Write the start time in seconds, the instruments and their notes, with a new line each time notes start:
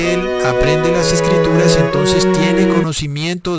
0.00 cello B3, viola F#4, violin D#5
0.48 violin B4
0.97 cello E3, viola G#4, violin C#5
1.91 cello F#3, viola F#4, violin A#4
2.38 viola E4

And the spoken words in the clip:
él aprende las escrituras, entonces tiene conocimiento